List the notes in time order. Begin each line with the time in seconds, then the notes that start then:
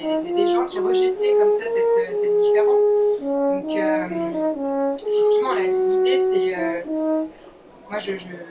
0.00 D#4
0.24 F4
0.72 F#4
1.15 G#4
1.62 A#4
2.08 G#4
3.18 C#4
3.61 D#4
4.09 E4
4.32 D#4
4.53 C#4
5.02 G#4
5.46 F#4
6.56 E4
6.84 D#4